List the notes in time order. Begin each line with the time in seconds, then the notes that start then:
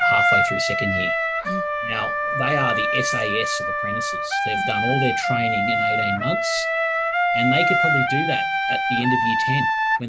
0.00 F5
0.47 E5
1.45 D5
4.30 G5
5.23 F5
6.19 E5
7.12 F5
8.06 G5
9.03 A5